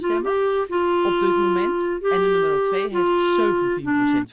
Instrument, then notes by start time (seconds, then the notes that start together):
clarinet
0.00 F4
0.22 G4
0.69 F4
2.01 G4
2.90 F4
3.82 D4